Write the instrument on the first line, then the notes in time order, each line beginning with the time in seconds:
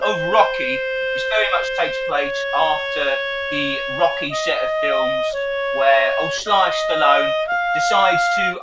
clarinet
0.00 C5
2.14 C#5
4.29 D#5
5.32 C#5
6.45 D#5
7.47 F5